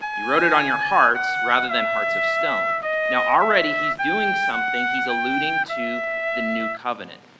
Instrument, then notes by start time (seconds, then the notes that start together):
trumpet
0.00 G#5
1.13 F#5
1.68 E5
2.81 D#5
3.40 E5
3.98 G5
4.52 F#5
5.09 G5
5.68 E5